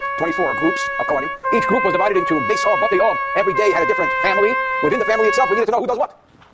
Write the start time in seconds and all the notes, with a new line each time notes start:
0.00 C#5
1.43 C5
2.13 C#5
3.54 C5
4.90 C#5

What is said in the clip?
24 groups of Kohanim. Each group was divided into of, but they of. Every day had a different family. Within the family itself, we needed to know who does what.